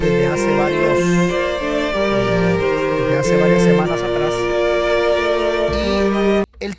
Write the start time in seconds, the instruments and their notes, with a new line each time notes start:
0.00 cello F3, viola F4, violin A4 C5
0.33 cello G3, violin A#4
0.65 cello A3, violin C5
0.97 cello F3
1.28 cello A#3, violin D5
1.59 cello A3, viola D4
1.92 cello G3, viola G4, violin A#4
2.28 cello F3
2.58 cello D#3, violin C5
3.22 cello F3, viola F4, violin A4
3.84 cello A#2, violin A#4 D5
4.51 cello A#3
5.15 cello A3
5.81 cello G3, viola G4
6.11 violin D#5